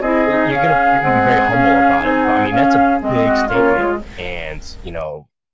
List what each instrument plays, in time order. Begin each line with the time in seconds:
0.00 bassoon C4, clarinet E4, oboe G#4, flute D#5
0.28 clarinet D#4
0.48 bassoon C#4, clarinet C#4, flute F5
1.00 clarinet G#3, bassoon C4, flute F#5
1.49 bassoon C#4, clarinet C#4, flute F5
1.99 bassoon C4, clarinet D#4, flute G#5
2.22 flute F#5
2.50 bassoon C#4, clarinet C#4, flute F5
2.99 bassoon G#3, clarinet C4, flute D#5
3.26 oboe F#4
3.47 bassoon A#3, clarinet C#4, oboe F4, flute C#5
3.73 bassoon G#3, clarinet F4